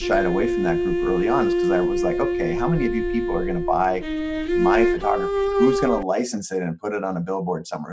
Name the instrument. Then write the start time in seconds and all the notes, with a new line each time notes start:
viola
0.01 F4
4.01 D#4
4.48 F4
5.00 G4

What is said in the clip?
shied away from that group early on, is because I was like, okay, how many of you people are going to buy my photography? Who's going to license it and put it on a billboard somewhere?